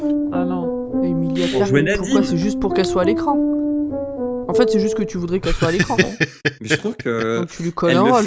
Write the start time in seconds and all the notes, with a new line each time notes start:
0.00 D4
0.32 C4
0.60 B3
0.92 C4
1.51 G3
2.09 C4
2.69 F4
3.02 E4
3.28 D4
3.90 C#4
4.17 B3
4.50 A3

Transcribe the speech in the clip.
Ah non. Emilia Clarke, pourquoi. C'est juste pour qu'elle soit à l'écran? En fait, c'est juste que tu voudrais qu'elle soit à l'écran. Mais je trouve que Donc tu lui colles elle un me rôle.